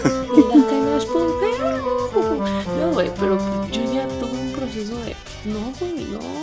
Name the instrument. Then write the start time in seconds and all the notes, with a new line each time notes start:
bassoon
0.00 C4
0.26 B3
0.54 A3
1.06 B3
1.57 C4
1.81 B3
2.11 A3
2.37 G3
2.64 F3
3.16 G3
3.68 C3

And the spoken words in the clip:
y la que no es puta. No, güey, pero yo ya tuve un proceso de, no, güey, no,